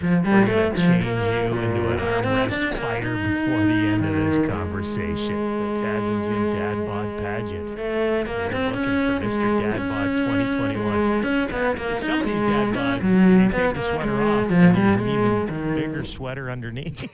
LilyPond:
\new Staff \with { instrumentName = "cello" } { \time 4/4 \tempo 4 = 120 f8 g8 a8 f8 ais4 ais,4 | ais8 c'8 d'8 ais8 dis'2 | dis4 gis2.~ | gis2.~ gis8 a8~ |
a8 ais8 c'8 cis'4 gis4 cis'8~ | cis'4. gis4 cis'8 b8 ais8 | dis'8 gis4 cis'8 fis4 b8 ais8 | gis4 f8 g8 gis4 dis4 | }